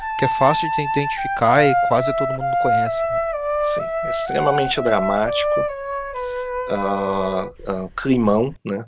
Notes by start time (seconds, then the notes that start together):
0.00 A5
1.16 G5
1.42 F5
1.90 E5
2.38 F5
2.85 E5
3.32 D5
3.78 E5
4.26 F#5
4.74 E5
5.24 D5
5.68 C#5
6.13 B4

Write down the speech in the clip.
que é fácil de identificar e quase todo mundo conhece. Né? Sim, extremamente dramático. Uh, uh, climão, né?